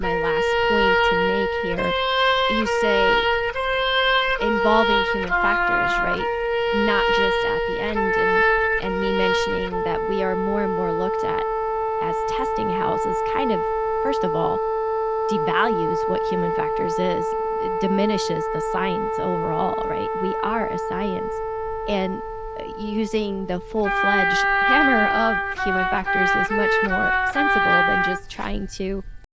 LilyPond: \new Staff \with { instrumentName = "oboe" } { \time 4/4 \tempo 4 = 68 ais'2 c''4 ais'4 | c''4 ais'4 f'4 ais'4~ | ais'4 a'4 ais'4 a'4~ | a'1~ |
a'1~ | a'1~ | a'2. g'4~ | g'4 fis'8 g'8 a'8 fis'8 g'4 | }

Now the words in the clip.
my last point to make here. You say involving human factors, right? Not just at the end and and me mentioning that we are more and more looked at as testing houses kind of, first of all, devalues what human factors is, it diminishes the science overall, right? We are a science. And uh, using the full fledged hammer of human factors is much more sensible than just trying to,